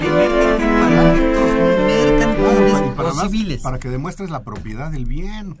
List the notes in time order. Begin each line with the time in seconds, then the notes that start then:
0.00 B3 D4 F4 D5
0.30 A3 C4
0.57 G#3 B3 E4 E5
0.87 E3 D5
1.16 A3 C4 C5
1.75 D3 D4 A4
2.36 G3 G4 B4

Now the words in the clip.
En el mercantil para efectos mercantiles y para o civiles. Para que demuestres la propiedad del bien.